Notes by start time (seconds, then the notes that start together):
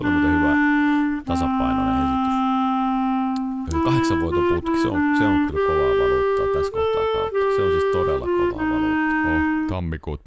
0.00 D4
1.26 C4
3.70 E4
4.28 F4
4.61 E4
4.90 D4
5.52 G4
6.71 A4
7.31 G4
8.22 F4
8.55 D#4